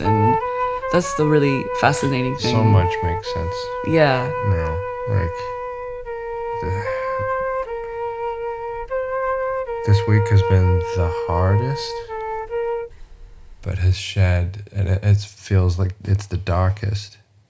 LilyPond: \new Staff \with { instrumentName = "flute" } { \time 4/4 \tempo 4 = 149 a'4 b'4 c''8 cis''8 b'4~ | b'2 a'2 | b'1~ | b'2. ais'4~ |
ais'4 c''2 ais'4~ | ais'2 c''2 | ais'1~ | ais'2 a'4 ais'4 | }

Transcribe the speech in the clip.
And that's the really fascinating thing. So much makes sense Yeah. No, Like, the, this week has been the hardest, but has shed, and it, it feels like it's the darkest,